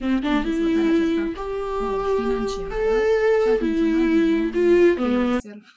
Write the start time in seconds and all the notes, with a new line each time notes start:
0.01 C4
0.22 D4
0.44 E4
1.36 G4
2.71 A4
3.61 E4
4.54 F4
4.97 B3